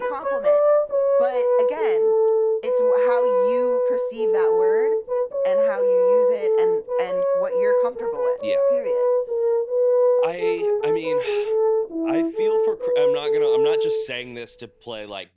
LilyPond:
\new Staff \with { instrumentName = "horn" } { \time 4/4 \tempo 4 = 136 b'8 cis''8 d''4 cis''4 b'4 | a'2 b'2~ | b'4. a'2 b'8 | cis''4 b'4. a'4 b'8 |
cis''4 b'4 ais'8 b'8 cis''4 | b'4 ais'4 b'4. a'8 | gis'8 a'8 b'8 gis'8 a'4 e'4 | a'4 b'4 a'2 | }